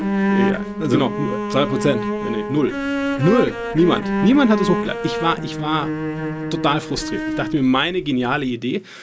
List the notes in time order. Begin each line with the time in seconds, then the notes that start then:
0.00 G3
0.55 G#3
2.70 C#4
3.20 C4
3.49 A#3
3.79 G#3
4.02 G3
4.33 G#3
4.86 A#3
5.37 D#3
6.98 D#4